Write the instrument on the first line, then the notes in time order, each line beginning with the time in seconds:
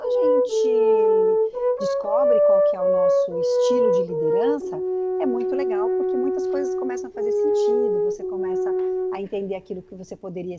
horn
0.00 B4
0.49 A4
1.53 B4
1.77 C#5
2.03 D5
2.76 C#5
3.30 B4
4.08 A#4
4.60 F#4
7.14 G#4
8.18 F#4